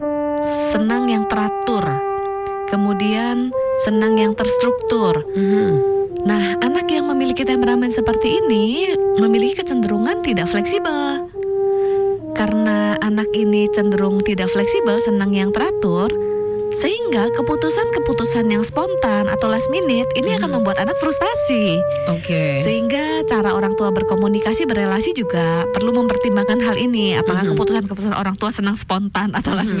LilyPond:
\new Staff \with { instrumentName = "horn" } { \time 4/4 \tempo 4 = 69 d'4 g'2. | c''8 a'8 b'8 a'8 g'4 f'4~ | f'8 g'8 a'4 g'4 f'4~ | f'4 g'4 dis'4 gis'4~ |
gis'8 ais'4 gis'2 ais'8~ | ais'4. c''2 cis''8~ | cis''8 d''4 cis''4 a'4.~ | a'4 b'2 a'8 g'8 | }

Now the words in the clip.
senang yang teratur. Kemudian senang yang terstruktur. Mhm. Nah, anak yang memiliki temperamen seperti ini memiliki kecenderungan tidak fleksibel. Karena anak ini cenderung tidak fleksibel, senang yang teratur, sehingga keputusan-keputusan yang spontan atau last minute ini akan Mhm. membuat anak frustasi. Oke. Sehingga cara orang tua berkomunikasi berelasi juga perlu mempertimbangkan hal ini. Apakah Mhm. keputusan-keputusan orang tua senang spontan atau last Mhm.